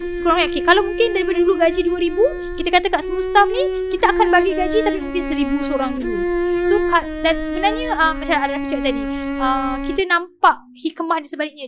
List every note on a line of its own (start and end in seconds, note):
0.00 3.00 F4
3.00 4.00 F#4
4.00 4.48 F4
4.48 4.98 D#4
4.98 5.98 C#4
6.02 6.99 F4
6.99 7.99 D#4
8.00 10.00 C#4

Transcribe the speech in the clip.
sekurang-kurangnya. Okay, kalau mungkin daripada dulu gaji RM2,000, kita kata kat semua staff ni, kita akan bagi gaji tapi mungkin RM1,000 seorang dulu. So, dan sebenarnya uh, macam Arif cakap tadi, uh, kita nampak hikmah di sebaliknya.